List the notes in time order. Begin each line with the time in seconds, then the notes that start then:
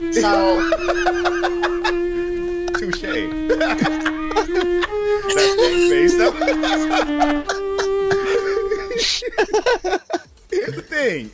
0.00 E4
0.78 F4
3.00 D#4
4.48 F4
4.88 G#4
5.22 G4
5.58 F4
6.33 D#4
7.05 D4
7.45 G4